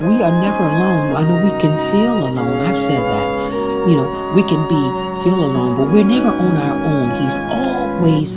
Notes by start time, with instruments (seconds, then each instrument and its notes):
0.00 bassoon G#3, horn D#4, saxophone C5, violin G#5
1.15 bassoon D#4, horn F#4, saxophone D#5, violin A#5
2.34 bassoon C#4, horn G#4, saxophone C#5, violin F5
2.94 bassoon B3
3.50 bassoon A#3, horn F#4, violin A#5
4.11 bassoon G#3
4.68 bassoon F#3
5.86 bassoon C#4, violin G#5
7.04 horn F4
7.65 saxophone B4